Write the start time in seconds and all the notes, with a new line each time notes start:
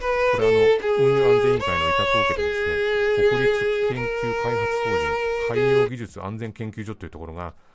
0.00 B4
0.39 A4
0.81 G#4
1.60 C#5
2.36 G#4
3.95 A#4
5.53 G#4